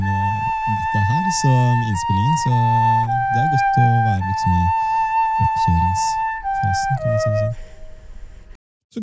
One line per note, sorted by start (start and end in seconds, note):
0.00 1.92 A5
1.92 2.49 A#5
2.49 3.05 A5
3.06 4.18 G5
4.19 6.42 A5
6.42 6.96 G5
6.96 7.52 D#5